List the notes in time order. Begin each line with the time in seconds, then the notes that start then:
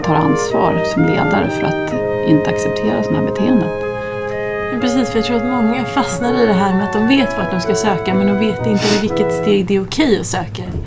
0.00 A#3 F4 A#4 D5
0.28 G#3
0.49 G3 D#4 D#5
0.96 F3 G#4 F5
1.21 D4
1.40 D#3 D#4 G4 G5
1.90 G#3 C5 D#5
3.36 G#5
3.82 G#4
4.30 D#5
4.78 C#4 C#5 F5
6.19 A3 C#4 F#5
6.43 G#3
6.67 F#3 F#4 A5
7.15 C#4 E4 G#5
7.40 B3
7.63 A3 F#5
8.09 B3 B4
8.57 B2 D#4
8.79 A4
9.03 E3 B3 G#4 E5